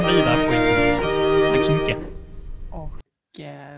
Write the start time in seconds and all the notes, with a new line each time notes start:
0.00 D#3 G4 A#4 D#5
0.28 D#4
0.48 A#2 F5
0.75 D4
1.01 D#3 G4 D#5